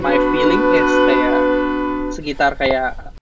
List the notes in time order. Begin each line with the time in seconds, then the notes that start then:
0.00 B3 D4 F#4 B4